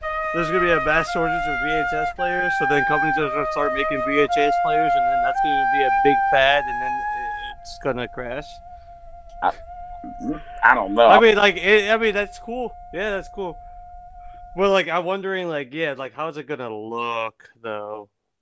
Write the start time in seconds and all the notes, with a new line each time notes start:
0.01 D#5
1.06 F5
2.17 G5
3.19 D#5
4.27 F5
5.33 G5
6.46 G#5
7.50 F5